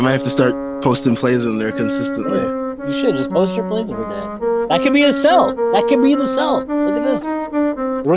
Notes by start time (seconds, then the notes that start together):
0.00 C#3
1.66 C#4
2.20 C4
2.77 C#4
3.29 F#3
3.89 G#3
4.39 A#3
4.68 C4
4.98 C#4
5.27 C4
5.55 A#3
6.10 C4
6.66 D4
7.22 D#4
7.51 D4
7.75 C4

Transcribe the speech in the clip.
might have to start posting plays in there consistently. Yeah. You should just post your plays every day. That could be the sell. That could be the sell. Look at this. We're